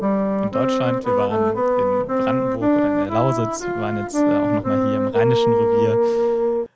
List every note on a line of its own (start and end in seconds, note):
0.00 0.51 G3
0.51 1.02 C4
1.03 1.28 B3
1.28 1.54 A3
1.54 2.05 B3
2.07 2.59 C4
2.59 3.08 D4
3.08 3.59 E4
3.59 4.10 F4
4.12 4.62 D4
4.62 5.12 C4
5.12 6.66 A#3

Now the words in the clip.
in Deutschland, wir waren in Brandenburg oder in der Lausitz, waren jetzt äh, auch nochmal hier im Rheinischen Revier.